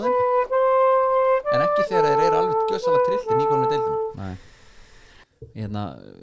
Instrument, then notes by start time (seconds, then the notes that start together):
saxophone
0.00 B4
0.49 C5
1.43 D5
1.87 A4
2.79 B4
3.23 A4